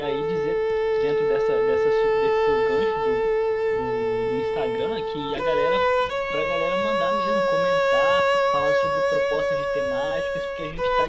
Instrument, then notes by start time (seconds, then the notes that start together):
violin
0.00 A4
5.38 B4
6.09 C#5
10.77 B4